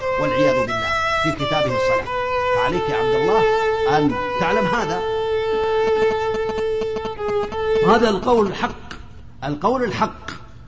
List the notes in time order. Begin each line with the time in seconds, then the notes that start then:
0.00 C5
0.67 E5
1.39 D5
1.68 C5
2.05 B4
2.71 A4
4.09 B4
4.79 A4
7.16 G#4
7.50 A4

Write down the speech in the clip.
والعياذ بالله في كتابه الصلاة. فعليك يا عبد الله أن تعلم هذا. وهذا القول الحق القول الحق